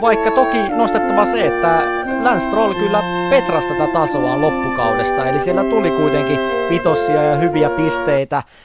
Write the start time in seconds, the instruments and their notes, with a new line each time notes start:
0.00 tuba A3, horn E4, oboe C#5, flute A5
0.36 flute G5
0.67 tuba D4, horn F4, oboe A4, flute F5
1.01 tuba C4
1.37 tuba A#3, oboe D5, flute G5
2.04 tuba C4, horn E4, oboe C5
2.72 tuba F3, horn F4, flute A5
3.42 tuba F4
3.76 tuba E4
4.10 tuba D4, oboe D5
4.44 tuba C4
4.78 tuba B3, horn G4, flute G5
5.46 tuba C4, oboe C5, flute E5
6.48 tuba A#3
6.83 tuba A3, horn F4, flute F5
7.51 tuba A#3, oboe A#4, flute C#5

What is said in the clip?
vaikka toki nostettava se, että Lance Stroll kyllä Petras tätä tasoaan loppukaudesta, eli siellä tuli kuitenkin vitossia ja hyviä pisteitä,